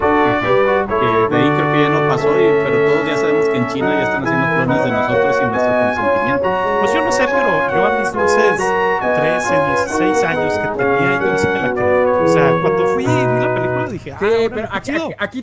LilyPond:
<<
  \new Staff \with { instrumentName = "trumpet" } { \time 4/4 \tempo 4 = 138 d''2 cis''4 d''4~ | d''4 e''2.~ | e''8. fis''4 gis''4 fis''4~ fis''16~ | fis''8. gis''2 ais''4~ ais''16~ |
ais''8. gis''4 fis''4 gis''4 ais''16~ | ais''8. gis''2 fis''4~ fis''16~ | fis''8. f''4 fis''4~ fis''16 d''8. cis''16~ | cis''2 b'2 | }
  \new Staff \with { instrumentName = "horn" } { \time 4/4 a'4 b'4 a'2~ | a'1~ | a'4.~ a'16 gis'8 ais'8 b'16 cis''16 dis''8 cis''16~ | cis''8. dis''4 cis''2~ cis''16~ |
cis''2~ cis''8. b'4 ais'16~ | ais'8. dis''4 cis''8 b'8 ais'4 gis'16~ | gis'4.~ gis'16 ais'4 fis'4~ fis'16 | gis'4 fis'2. | }
  \new Staff \with { instrumentName = "trombone" } { \time 4/4 fis'4 g'8 fis'8 e'4 fis'4~ | fis'4 cis'2.~ | cis'8. dis'4 e'4 dis'8 e'8 fis'16~ | fis'4.~ fis'16 f'4 fis'4~ fis'16~ |
fis'8. f'4 fis'4 f'4 fis'16~ | fis'4.~ fis'16 f'4 fis'4 dis'16~ | dis'8. cis'2~ cis'16 b4~ | b4 ais4 dis'2 | }
  \new Staff \with { instrumentName = "tuba" } { \time 4/4 d'4 g4 a4 d4~ | d4 a2.~ | a8. fis4 e4 b4 ais16~ | ais8. b4 cis'4 fis8 gis8 ais16~ |
ais16 b8 cis'4 ais4 gis4 fis16~ | fis8. b4 cis'4 dis'8 ais8 b16~ | b16 gis8 cis'8 cis8 fis4 b4~ b16 | e4 fis4 b,2 | }
>>